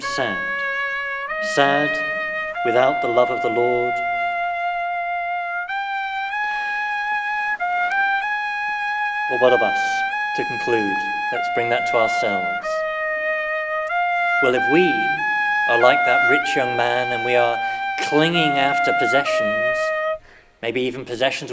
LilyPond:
\new Staff \with { instrumentName = "trumpet" } { \time 4/4 \tempo 4 = 95 cis''2 dis''2 | f''1~ | f''4 g''4 gis''2 | f''8 g''8 gis''2 g''4 |
gis''2 f''2 | dis''2 f''4 g''4 | gis''4 f''4 g''2~ | g''4 f''4. dis''4. | }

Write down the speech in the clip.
sad. Sad without the love of the Lord. Well, what of us? To conclude, let's bring that to ourselves. Well, if we are like that rich young man and we are clinging after possessions, maybe even possessions